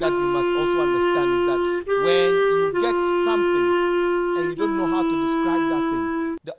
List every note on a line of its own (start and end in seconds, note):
0.00 1.82 F4
1.86 2.72 G4
2.72 4.54 F4
4.56 6.38 E4